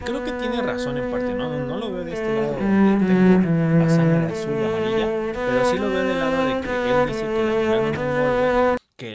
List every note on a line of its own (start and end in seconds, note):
0.00 2.10 B3
2.10 2.53 A3
2.59 3.00 G3
3.00 3.43 F#3
3.44 4.29 E3
4.29 5.34 A3
5.34 5.77 B3
5.77 6.63 C4
6.65 7.08 B3
7.08 7.93 A3
7.96 8.77 B3